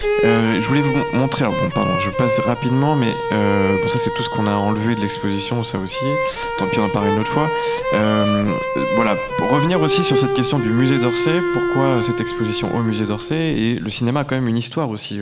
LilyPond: \new Staff \with { instrumentName = "violin" } { \time 4/4 \tempo 4 = 142 gis'4 ais'2~ ais'8 c''8 | cis''4 c''4 ais'2~ | ais'1~ | ais'2 c''4 ais'4~ |
ais'8 a'8 ais'4. c''8 d''4 | c''2 b'4 g'4~ | g'4 f'2.~ | f'1 | }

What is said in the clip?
Euh, je voulais vous montrer. bon, pardon, je passe rapidement, mais euh, bon, ça c'est tout ce qu'on a enlevé de l'exposition, ça aussi. Tant pis, on en parlera une autre fois. voilà, pour revenir aussi sur cette question du musée d'Orsay. Pourquoi cette exposition au musée d'Orsay Et le cinéma a quand même une histoire aussi